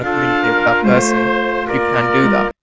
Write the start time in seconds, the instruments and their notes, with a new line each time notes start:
0.00 double bass D4, saxophone F4, trumpet A4, oboe F5
0.43 trumpet A#4
0.84 double bass A3, trumpet C5, oboe C5
1.67 double bass A#3, trumpet A#4, oboe D5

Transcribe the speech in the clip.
to communicate with that Mm. person. You can do Mm. that.